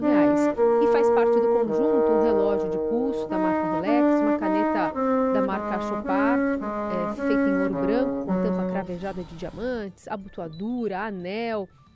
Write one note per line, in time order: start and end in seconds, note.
0.00 0.55 D4
0.56 1.66 A#3
1.66 3.28 D#3
3.28 3.83 D#4
3.84 4.39 D4
4.40 4.93 D#4
4.93 5.48 C4
5.50 6.03 G#3
6.03 6.58 C#4
6.60 7.15 G#3
7.15 7.70 C#4
7.71 8.26 C#3
8.27 8.82 F#3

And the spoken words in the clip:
reais. E faz parte do conjunto um relógio de pulso da marca Rolex, uma caneta da marca Chopard, é, feita em ouro branco, com tampa cravejada de diamantes, abotoadura, anel